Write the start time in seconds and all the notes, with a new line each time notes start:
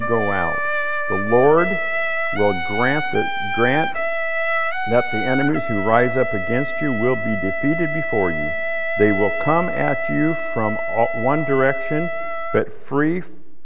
0.00 D5
1.57 E5
2.35 F#5
3.14 G5
3.94 E5
4.71 F#5
5.53 E5